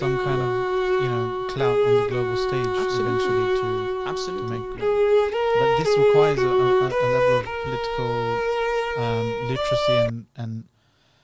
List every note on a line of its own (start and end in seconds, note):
0.00 1.58 F#4
1.58 2.11 G#4
2.11 4.76 F#4
4.79 5.32 G#4
5.32 5.85 A#4
5.85 6.37 G#4
6.37 6.90 F#4
6.90 7.43 B4
7.45 9.55 A#4
9.55 10.08 D5